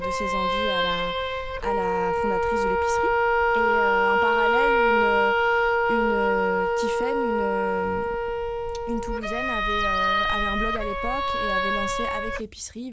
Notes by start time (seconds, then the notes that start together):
0.00 C5
1.62 A#4
9.22 D#5
10.79 C#5